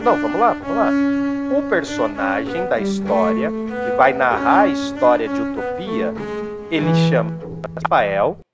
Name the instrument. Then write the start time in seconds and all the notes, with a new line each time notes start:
double bass
0.00 D4
0.62 C#4
1.87 D4
2.15 C#4
2.47 B3
2.76 G3
3.08 A3
3.69 B3
4.34 C#4
4.95 D4
5.25 C#4
5.56 B3
5.86 A3
6.18 G#3
6.81 E3